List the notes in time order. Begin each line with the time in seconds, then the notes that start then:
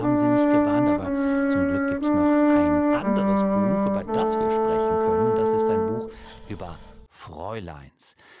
0.00 D4
1.01 C#4
2.00 D4
3.00 G3
4.06 A3